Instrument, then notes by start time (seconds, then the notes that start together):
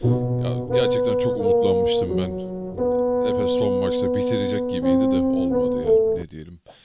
tuba
0.03 B2
0.69 B3
1.39 A#3
2.08 F#3
2.77 B3
4.82 C4
5.50 B3
5.84 A3